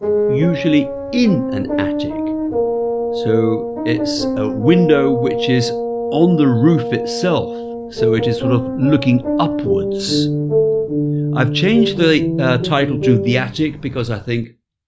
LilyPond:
\new Staff \with { instrumentName = "tuba" } { \time 4/4 \tempo 4 = 143 gis4 cis'2 c'4 | d'4 dis'4 ais2~ | ais4 dis'8 d'8 c'4 ais4~ | ais1~ |
ais2. a8 ais8 | c'4 cis'4 d'4 g4 | d4 a4 d2 | g8 fis8 e4 fis8 d8 g4 | }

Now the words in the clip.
usually in an attic. So it's a window which is on the roof itself. So it is sort of looking upwards. I've changed the uh, title to The Attic because I think